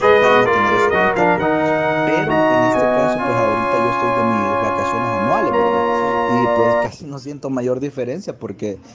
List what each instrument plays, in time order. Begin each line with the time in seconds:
0.00 tuba G#3, trombone G#4, horn B4, trumpet D#5
0.22 trombone F#4
0.44 tuba A#3, trombone F4, horn A#4, trumpet D5
0.68 tuba G#3
0.90 tuba F#3, trombone F#4, trumpet D#5
1.15 tuba F3, trombone D4, trumpet F5
1.37 tuba D#3, trombone D#4, trumpet F#5
2.27 tuba D#4, trombone F#4, horn D#5, trumpet A#5
2.73 tuba B3, trumpet G#5
3.18 tuba C#4, trombone F4, horn C#5
5.49 tuba A#3, trumpet A#5
6.43 horn D5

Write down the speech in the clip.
para mantener ese contacto. Pero en este caso, pues ahorita yo estoy de mis vacaciones anuales, ¿verdad? Sí. Y pues casi no siento mayor diferencia porque